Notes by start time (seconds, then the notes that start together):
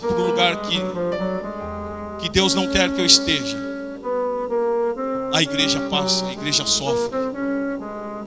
0.02 A#3
0.48 G#3
0.73 F#3
0.93 F3
1.18 F#3
1.42 G#3
2.34 C#4
4.02 B3
4.49 A#3
4.95 C4
5.44 C#4
5.90 F#3
6.35 G#3
6.85 A#3
7.11 C4
7.32 C#4
7.79 G#3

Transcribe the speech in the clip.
para o lugar que que Deus não quer que eu esteja, a igreja passa, a igreja sofre.